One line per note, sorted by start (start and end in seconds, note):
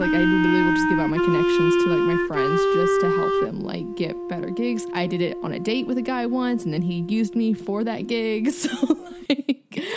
0.00 1.13 D#4
1.13 2.29 F4
2.34 3.47 G4
3.47 9.24 F4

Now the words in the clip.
Like I literally will just give out my connections to like my friends just to help them like get better gigs. I did it on a date with a guy once and then he used me for that gig. So like